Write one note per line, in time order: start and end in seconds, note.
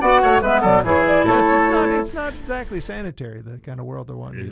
0.00 0.21 B3
0.00 0.41 F#4
0.00 0.21 D5
0.00 0.41 F#5
0.21 0.41 A3
0.21 0.41 C#5
0.41 0.61 G#3
0.41 0.83 B3
0.41 0.61 B4
0.41 0.62 E5
0.61 0.83 F#3
0.61 0.81 A4
0.61 0.84 D5
0.83 1.24 E3
0.83 2.07 E4
0.83 1.25 G#4
0.83 1.06 C#5
1.06 1.26 D5
1.24 2.06 A3
1.24 2.08 A4
1.24 2.09 C#5